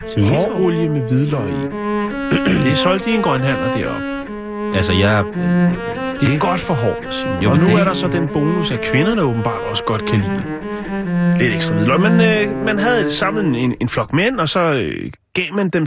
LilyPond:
\new Staff \with { instrumentName = "cello" } { \time 4/4 \tempo 4 = 141 a2. cis4 | gis4 cis'4 c'4 ais4 | c'4 cis'4 gis2~ | gis8 f4 ais8 c'8 cis'8 c'8 ais8~ |
ais8 c'4 f4 cis4 gis8~ | gis8 a4 ais2 gis8 | g8 dis8 gis8 g8 f4 e4 | f4 c4 d4 dis4 | }